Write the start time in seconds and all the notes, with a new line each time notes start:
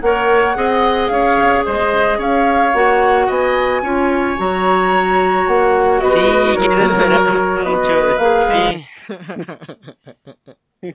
0.00 A#3 A#4 C#5 F#5
0.55 C4 G#4 D#5
1.07 C#4 C#5 F5
1.65 G#3 C5 D#5
2.18 C#4 C#5 F5
2.73 A#3 F#4 F#5
3.26 B3 D#5 G#5
3.82 C#4 F4 C#5
4.37 F#3 F#4 A#5
5.47 A#3 F#5
6.00 B3 B4 D#5
6.54 F#3 A#4 C#5
7.63 B3 B4 D#5
8.17 A#3 G#4 F5
8.48 G#3